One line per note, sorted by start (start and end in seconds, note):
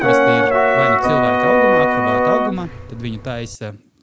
0.00 1.02 A#3
0.00 0.51 C#4
0.00 1.00 C#5
0.00 0.50 F#5
0.51 2.55 F#4
0.51 1.01 E5
1.00 2.55 B3
1.00 2.51 B4
1.00 2.54 D#5